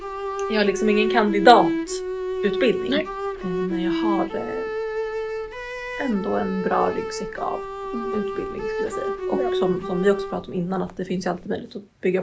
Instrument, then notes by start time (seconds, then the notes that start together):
viola
0.00 G4
0.63 F#4
1.26 E4
1.86 F#4
3.05 G4
3.40 F#4
3.68 E4
4.29 A4
5.52 B4
6.13 A4
7.36 G4
8.59 A4
8.90 G4
9.18 F#4
9.81 G4